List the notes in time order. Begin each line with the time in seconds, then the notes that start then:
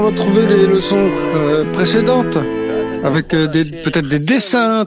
0.00 F3 C4 A4
0.40 G4
0.79 D3 D4 F4 B4
1.60 E3 B3 E4 G#4
2.39 A2 C4 A4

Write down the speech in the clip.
va trouver les leçons euh, précédentes avec euh, peut-être des dessins,